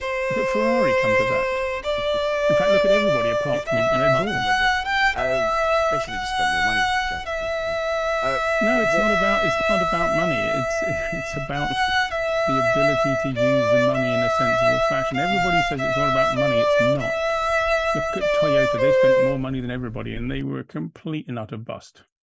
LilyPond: \new Staff \with { instrumentName = "violin" } { \time 4/4 \tempo 4 = 99 c''2. d''4~ | d''2 e''4 fis''4 | g''8 e''4. fis''2 | e''1~ |
e''2. fis''4 | e''2 d''4 e''4~ | e''4 f''4 e''4 d''4 | e''2 d''4 c''4 | }